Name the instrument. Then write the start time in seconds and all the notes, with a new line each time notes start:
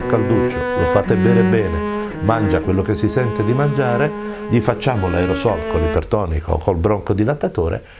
cello
0.00 B2
0.51 B3
1.05 F#3
1.58 G#3
2.13 D#3
2.62 G#3
4.95 C#4
5.49 A3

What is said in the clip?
a calduccio, lo fate bere bene, mangia quello che si sente di mangiare, gli facciamo l'aerosol con l'ipertonico o col broncodilattatore